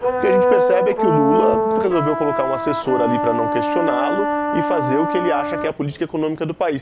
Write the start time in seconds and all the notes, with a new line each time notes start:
0.01 B3
0.96 A3
1.90 E4
2.85 D4